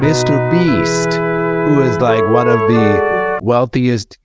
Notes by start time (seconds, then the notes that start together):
0.00 B2 D#4 F#4 B4
0.66 E3 E4 G#4
2.06 A3 A4 C#5
2.71 G#3 F#4 D5
3.10 F#3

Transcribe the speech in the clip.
Mr. Beast, who is like one of the wealthiest